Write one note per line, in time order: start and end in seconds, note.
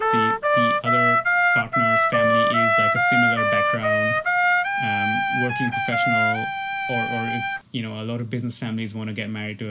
0.00 0.42 A4
0.42 0.84 D5
0.85 1.24 E5
1.24 1.66 F5
1.72 2.12 E5
2.12 2.53 D5
2.53 2.95 E5
2.95 3.36 F5
3.36 3.78 D5
3.81 4.24 D#5
4.24 4.64 F5
4.64 5.49 G5
5.49 5.70 G#5
5.71 5.92 G5
5.92 6.34 F5
6.34 7.61 G5